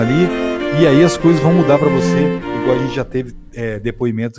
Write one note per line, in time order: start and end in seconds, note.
0.00 0.60 A3
0.00 0.59 C4
0.00 1.20 F4
0.00 0.28 F5
0.28 0.58 D#5
0.59 1.19 A#3
0.59 0.89 D4
0.59 1.20 D5
0.90 1.18 F4
1.18 1.79 D#3
1.18 1.48 D#4
1.18 1.81 G4
1.18 2.40 C5
1.51 1.81 D4
1.80 2.37 F3
1.80 2.41 C4
1.80 2.40 A4
2.37 2.97 A#2
2.37 3.02 D4
2.37 3.00 F4
2.37 3.01 A#4